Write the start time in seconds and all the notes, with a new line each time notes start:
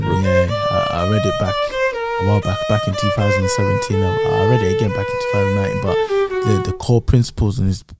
0.00 A#4
0.23 C5
0.48 D5
0.98 D#5
1.45 D5
1.71 C5
1.93 A#4
2.42 D#5
2.93 D5
3.19 C5
3.41 B4
3.90 A4
4.87 B4
5.86 A4
6.08 G4
6.30 F#4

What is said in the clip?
that book. Yeah, I, I read it back a while back, back in 2017. I, I read it again back in 2019. But the the core principles and his